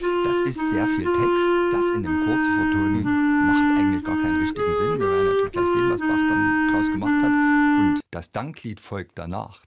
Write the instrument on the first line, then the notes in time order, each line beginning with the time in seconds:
clarinet
0.00 F4
0.55 D#4
1.02 F4
2.02 D#4
3.01 D4
4.01 D#4
4.55 G#4
4.98 G4
5.54 F4
5.97 D#4
7.02 D4